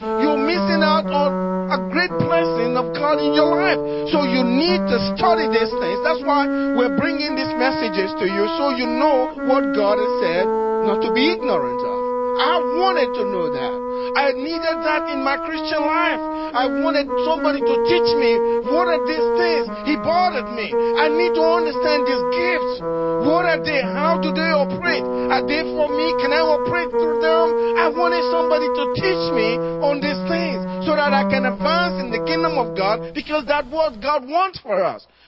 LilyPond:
\new Staff \with { instrumentName = "bassoon" } { \time 4/4 \tempo 4 = 58 a8 g8 fis4 e4 d4 | fis8 g8 a8 b8 cis'4 dis'4 | e'8 dis'8 cis'8 b8 a4 b4~ | b2 e'4 dis'4 |
cis'8 b16 cis'16 ais4 b8 ais8 gis4 | ais4 b4 e4 fis4 | b,4 b4 ais4 b4 | e4 fis4 g8 fis8 e4 | }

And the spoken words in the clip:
you're missing out on a great blessing of God in your life. So you need to study these things. That's why we're bringing these messages to you so you know what God has said not to be ignorant of. I wanted to know that. I needed that in my Christian life. I wanted somebody to teach me what are these things. He bothered me. I need to understand these gifts. What are they? How do they operate? Are they for me? Can I operate through them? I wanted somebody to teach me on these things so that I can advance in the kingdom of God because that's what God wants for us.